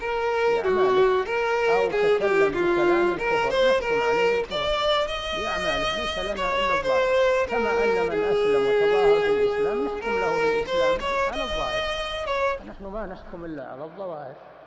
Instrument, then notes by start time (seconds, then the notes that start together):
violin
0.00 A#4
0.63 F#4
1.26 A#4
1.91 G#4
2.21 G4
2.54 F4
3.18 A#4
3.50 C5
3.80 A#4
4.50 D5
5.07 D#5
6.36 C#5
6.83 C5
7.48 A#4
8.09 G#4
10.01 A#4
10.66 C5
11.00 C#5
11.32 D#5
12.26 C#5